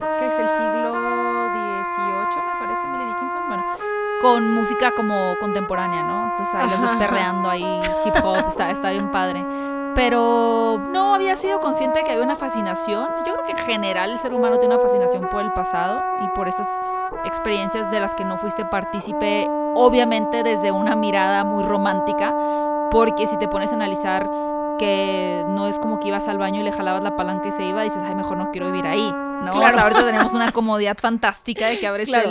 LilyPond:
\new Staff \with { instrumentName = "trombone" } { \time 4/4 \tempo 4 = 63 dis'4 f'2. | gis'2 f'2 | dis'4 cis'2. | dis'4 e'2 b4 |
fis'2 e'2 | d'1~ | d'1~ | d'2 cis'4 fis'4 | }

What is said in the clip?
que es el siglo XVIII, me parece, Emily Dickinson, bueno, con música como contemporánea, ¿no? Entonces ahí los ves perreando ahí, hip hop, está, está bien padre. Pero no había sido consciente de que había una fascinación. Yo creo que en general el ser humano tiene una fascinación por el pasado y por estas experiencias de las que no fuiste partícipe, obviamente desde una mirada muy romántica, porque si te pones a analizar que no es como que ibas al baño y le jalabas la palanca y se iba, dices, ay, mejor no quiero vivir ahí, ¿no? O Claro. sea, ahorita tenemos una comodidad fantástica de que abres Claro.